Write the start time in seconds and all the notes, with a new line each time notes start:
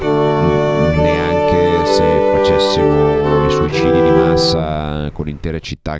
0.00 D3 A3 F#4 D5
0.92 F#3 D4 A4
1.84 G3 B4
2.33 G4
2.76 D3 A4
3.21 C4 F#4
3.71 E3 B3 E4 G4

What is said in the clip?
neanche se facessimo i suicidi di massa con intere città